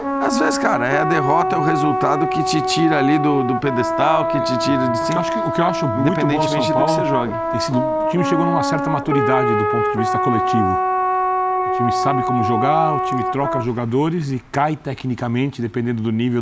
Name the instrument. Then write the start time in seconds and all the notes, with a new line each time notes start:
trombone
0.00 C#4
0.90 F#4
3.62 E4
6.35 D#4
7.26 E4
7.71 D#4
8.14 C#4
9.10 G#4
9.96 F#4
13.42 E4